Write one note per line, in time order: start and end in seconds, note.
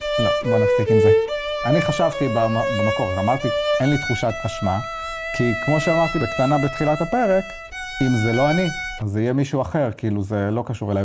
0.00 0.43 D5
0.44 0.85 B4
0.85 1.28 A4
1.28 2.12 D5
2.12 3.39 C#5
3.39 3.82 D5
3.82 4.25 F#5
4.29 7.71 E5
7.71 9.00 F#5